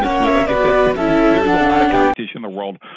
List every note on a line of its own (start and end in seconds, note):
0.00 0.49 A#3
0.00 0.47 C#4
0.00 0.47 C#5
0.00 0.24 F#5
0.24 0.46 E5
0.46 0.96 B3
0.46 0.96 F#4
0.46 0.94 B4
0.46 0.93 D5
0.95 1.44 C#4
0.95 1.42 E4
0.95 1.90 A4
0.95 1.43 E5
1.42 2.13 D4
1.42 1.70 D4
1.42 1.92 F#5
1.70 1.90 C#4
1.90 2.13 B3
1.90 2.14 G4
1.90 2.14 G5